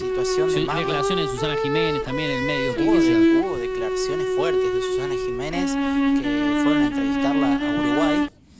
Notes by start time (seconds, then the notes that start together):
0.00 F#4
0.68 G4
1.37 A4
2.08 B4
2.76 E4
3.42 F#4
5.53 C#4
6.23 D4
6.91 C#4
7.59 D4